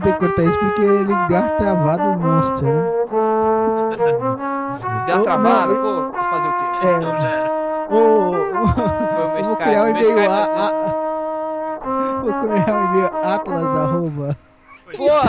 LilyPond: \new Staff \with { instrumentName = "trombone" } { \time 4/4 \tempo 4 = 137 dis'8 g'8 gis'4 g'8 f'8 dis'4~ | dis'8 d'8 c'4 ais4 a4~ | a4 ais8 c'8 cis'4 fis'4 | c'2 f'2 |
dis'2 d'4 g'8 f'8 | dis'2 d'4 dis'4~ | dis'2. c'4 | cis'8 dis'8 f'4 dis'8. cis'16 c'4 | }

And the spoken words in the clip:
ter que cortar isso porque ele deu uma travada no monstro, né? Deu uma travada, não, pô, vou fazer o quê? É, Então já era. ô, Foi o meu eu vou Skype. criar um e-mail a, a- Vou criar um e-mail atlas arroba. Pô,